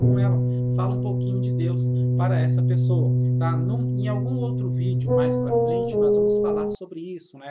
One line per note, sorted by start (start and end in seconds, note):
0.00 5.07 B2
5.07 5.49 B3
5.49 5.90 A#3
5.90 6.75 G#3